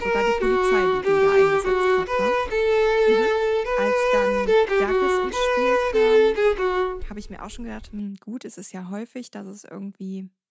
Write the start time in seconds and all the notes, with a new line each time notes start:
0.00 A#4
0.40 F#4
1.04 G4
1.64 F#4
2.06 B4
2.50 A4
3.65 B4
4.46 A4
4.68 G4
4.88 F#4
5.32 B4
5.93 A4
6.35 G#4
6.58 F#4